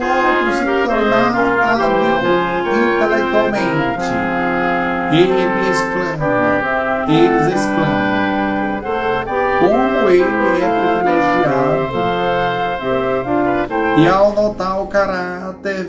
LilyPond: <<
  \new Staff \with { instrumentName = "flute" } { \time 4/4 \tempo 4 = 136 c''4 f''4 dis''4 f''4 | g''4 gis''4 g''2~ | g''8 f''2.~ f''8 | c''2 d''4 e''4 |
fis''4 g''2. | fis''4 g''4 e''4 c''4 | f''2 e''4 f''4~ | f''4 e''4 f''4 g''4 | }
  \new Staff \with { instrumentName = "oboe" } { \time 4/4 gis'4. ais'8 c''4 f'4 | c''2 cis''4 c''4 | ais'4 gis'2. | a'2 g'2 |
a'4 b'2. | c''4 d''4 c''4 g'4 | c''4 d''4 c''2~ | c''2~ c''8 b'8 c''4 | }
  \new Staff \with { instrumentName = "clarinet" } { \time 4/4 f'4. g'8 gis'4 cis'8 ais'8 | g'4 f'2. | e'4 c'2.~ | c'2 d'4 c'4~ |
c'4 d'2. | a'4 g'2 e'4~ | e'4 d'4 g'4 a'4~ | a'4 g'4 f'4 e'4 | }
  \new Staff \with { instrumentName = "bassoon" } { \time 4/4 f'8 dis'8 cis'4 c'4 ais4 | e4 f4 ais4 c'4 | c4 f2.~ | f2 b4 c'4 |
a4 g2. | a4 b4 c'4. b8 | a4 b4 c'4 f4~ | f4 c'4 d'4 a4 | }
>>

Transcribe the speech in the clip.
outro se tornar hábil intelectualmente, ele exclama, eles exclamam, como ele é privilegiado. E ao notar o caráter